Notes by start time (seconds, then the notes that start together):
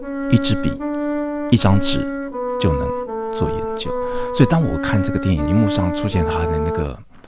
0.00 C#4
0.78 D4
1.56 C#4
2.31 B3
3.06 A3
3.83 B3
4.58 C#4
5.35 D4
6.11 A3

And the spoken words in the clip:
一支笔、一张纸就能做研究。所以当我看这个电影荧幕上出现他的那个